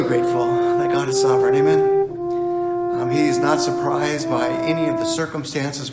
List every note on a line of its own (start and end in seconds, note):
0.00 1.03 F4
1.04 2.07 G4
2.09 4.15 F4
4.15 5.19 E4